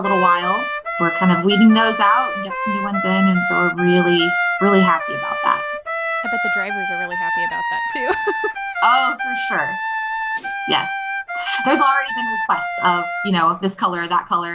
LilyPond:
\new Staff \with { instrumentName = "trumpet" } { \time 4/4 \tempo 4 = 144 c''4 d''4 e''4. f''8 | d''2 c''4 e''4 | f''4 g''4 f''4 e''4 | d''2 e''4 f''4 |
g''4 a''4 ais''4 a''4~ | a''8 g''8 f''4 g''4 a''4~ | a''4 g''2 f''8 g''8~ | g''4 a''4 f''2 | }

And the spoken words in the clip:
little while. We're kind of weeding those out and get some new ones in, and so we're really, really happy about that. I bet the drivers are really happy about that too. Oh, for sure. Yes. There's already been requests of, you know, this color, that color,